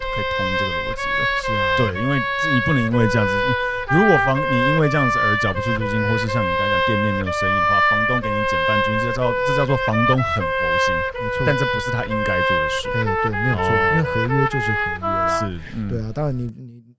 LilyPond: \new Staff \with { instrumentName = "oboe" } { \time 4/4 \tempo 4 = 124 c''2 cis''4 c''4 | cis''2 b'2 | g'4 c''4 d''4. c''8 | b'4 c''2 d''4~ |
d''4 c''2 b'4 | c''8 d''8 e''8 c''4. b'4~ | b'4 c''4. b'8 a'8 gis'8 | a'4 b'8 a'8 gis'4 e'4 | }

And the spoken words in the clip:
可以通这个逻辑了，是啊，对，因为这你不能因为这样子，如果房你因为这样子而缴不出租金，或是像你刚才讲店面没有生意的话，房东给你减半租金，这叫这叫做房东很佛心，没错，但这不是他应该做的事。哎，对，没有错，哦、因为合约就是合约啦，是，嗯、对啊，当然你你